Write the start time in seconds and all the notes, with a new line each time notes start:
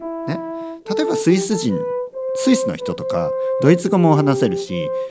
0.00 E4
0.85 A4
1.27 G4
1.51 A4
1.68 B4
2.13 C5
2.78 B4
2.98 C5
3.82 G4
4.68 C5